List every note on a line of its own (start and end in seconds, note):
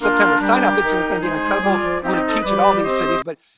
0.00 0.38 A#3
0.00 0.81 D4
0.00 0.41 F4
0.00 1.21 A#4
0.39 0.80 G3
0.39 1.21 G4
0.81 1.22 D#3
0.81 1.62 D#4
1.21 1.62 G#3
1.21 2.02 G#4
1.21 1.62 C5
1.62 1.82 G3
1.62 2.02 F4
1.62 2.02 D5
1.83 2.02 F3
2.02 2.42 C4
2.02 2.43 D#4
2.02 2.22 G4
2.02 2.44 D#5
2.27 2.41 A4
2.41 2.84 G3
2.41 3.22 G4
2.41 2.81 B4
2.41 2.83 D5
2.83 3.22 C4
2.83 3.22 C5
2.83 3.22 D#5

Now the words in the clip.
September. Sign up. It's going to be an incredible, I'm going to teach at all these cities, but,